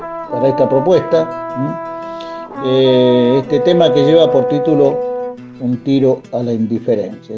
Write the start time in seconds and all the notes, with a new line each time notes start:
0.00 E4
0.28 D4
0.90 E4
2.54 C#4
2.83 D#4
3.45 B3